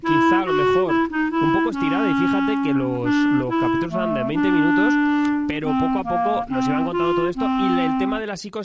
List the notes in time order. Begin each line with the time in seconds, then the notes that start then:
0.03 E4
0.43 F#4
0.86 E4
1.10 D#4
1.30 E4
1.71 C#4
3.01 D4
3.47 E4
3.88 A3
4.32 D4
5.61 C4
6.02 A#3
6.47 C4
6.90 F4
7.34 C4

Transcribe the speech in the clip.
Quizá a lo mejor un poco estirada y fíjate que los, los capítulos eran de 20 minutos, pero poco a poco nos iban contando todo esto y el tema de la psico